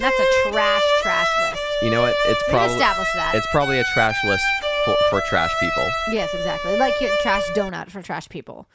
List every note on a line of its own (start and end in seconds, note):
0.00 0.51 C5
0.52 1.02 D5
1.02 1.53 E5
1.54 2.56 D5
2.57 3.59 E5
3.60 4.09 F#5
4.09 4.60 G5
4.62 5.13 D5
5.13 6.15 E5
6.17 7.69 D5